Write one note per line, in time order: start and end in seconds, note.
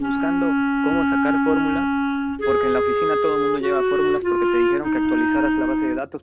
0.00 2.39 C#4
2.39 3.59 G#4
3.60 4.20 F#4
4.21 4.81 F4
4.81 5.99 D#4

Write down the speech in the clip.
buscando cómo sacar fórmulas, porque en la oficina todo el mundo lleva fórmulas, porque te dijeron que actualizaras la base de datos,